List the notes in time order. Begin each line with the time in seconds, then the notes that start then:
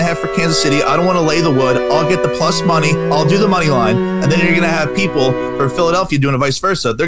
0.00 A#3 G4 C#5 E5
1.20 B3 F#4 B4 D5
2.39 E3 G4 C#5
3.61 F#3 F#4 A#4
4.21 E4
4.81 B2 D#4 F#4 B4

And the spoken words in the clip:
a half for Kansas City. I don't want to lay the wood. I'll get the plus money. I'll do the money line. And then you're going to have people for Philadelphia doing a vice versa. They're